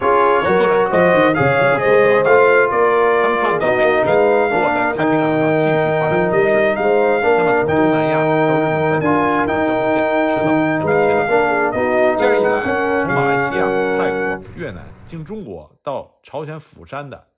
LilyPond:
<<
  \new Staff \with { instrumentName = "trumpet" } { \time 4/4 \tempo 4 = 133 cis''2 dis''4 f''4 | dis''4 f''4 d''2 | dis''4 f''2 g''4~ | g''2 dis''4 f''4~ |
f''4 g''2. | gis''4 g''2. | f''2 dis''4 f''8 fis''8~ | fis''4 f''4 fis''2 | }
  \new Staff \with { instrumentName = "horn" } { \time 4/4 gis'4 ais'4 c''4 cis''4 | c''2 ais'4. gis'8 | fis'4 b'4 ais'2~ | ais'2. c''4 |
ais'1~ | ais'1 | b'4 ais'8 gis'8 fis'4 b'4 | ais'4 gis'4 ais'2 | }
  \new Staff \with { instrumentName = "trombone" } { \time 4/4 f'4 fis'2 gis'4~ | gis'4 f'2. | dis'2 d'4 dis'4~ | dis'1 |
d'4 dis'2. | f'4 dis'2.~ | dis'4 d'4 dis'2 | cis'1 | }
  \new Staff \with { instrumentName = "tuba" } { \time 4/4 cis'4 fis4 f8 dis8 cis4 | gis4 a4 ais2 | b8 ais8 gis4 ais4 dis4~ | dis4. f8 g4 gis4 |
ais4 dis2. | d'4 dis'2 dis4 | gis4 ais4 b4 gis4 | cis'4 cis4 fis2 | }
>>